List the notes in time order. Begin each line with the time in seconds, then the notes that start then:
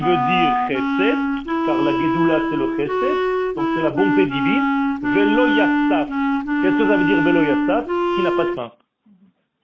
0.00 B3
0.71 C#4
1.44 E4
2.85 F#4
3.54 E4
3.93 D4
4.27 C#4
5.00 D4
6.07 C#4
6.44 D4
7.85 F4